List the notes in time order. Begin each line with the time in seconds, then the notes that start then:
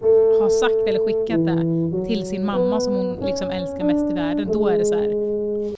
0.01 A3
1.29 E3
1.91 F#3
2.52 B3
3.20 C#4
3.80 D4
4.47 G#3